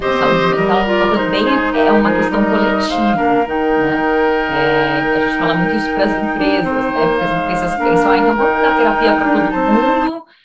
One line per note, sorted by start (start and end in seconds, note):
0.00 0.57 C4
0.00 0.85 G4
0.00 0.55 C5
0.00 0.86 D#5
0.55 1.14 G3
0.55 1.42 A#4
0.85 1.14 F4
0.85 1.16 D5
1.15 1.73 G#3
1.15 3.15 D#4
1.15 1.72 C5
1.45 1.72 G#4
1.72 2.02 D#3
1.72 2.01 G4
1.72 2.30 A#4
2.03 2.30 F3
2.03 2.31 G#4
2.30 2.87 G3
2.30 2.88 A#4
2.30 2.89 D#5
2.87 3.16 G#3
2.87 3.16 C5
2.87 3.47 F5
3.15 3.46 A#3
3.15 3.44 D4
3.15 6.62 A#4
3.46 6.06 D#3
3.46 7.77 D#4
3.46 7.18 G5
6.06 6.35 D#4
6.37 6.63 D4
6.63 6.92 C4
6.63 7.79 C5
6.95 7.21 A#3
7.18 7.78 G#3
7.18 8.33 F5
7.77 8.36 A#3
7.77 8.34 D4
7.77 9.52 A#4
8.36 8.92 D#3
8.36 10.09 D#4
8.36 9.50 G5
8.92 9.21 D#4
9.23 9.52 D4
9.50 10.09 C4
9.50 10.09 C5
9.50 10.07 A5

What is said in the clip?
A uhum. saúde mental também é, é uma questão coletiva, né? É, a gente fala muito isso para as empresas, né? Porque as empresas pensam, ah, então vamos dar terapia para todo mundo